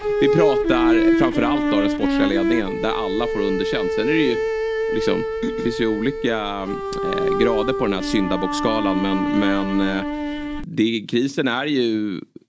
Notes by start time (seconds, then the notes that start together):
0.00 G#4
0.64 E4
1.32 D4
1.99 C#4
2.31 E4
2.65 A4
6.65 G4
7.97 D4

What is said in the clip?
Vi pratar framförallt då den sportsliga ledningen där alla får underkänt. Sen är det ju liksom, det finns ju olika eh, grader på den här syndabockskalan men, men eh, det, krisen är ju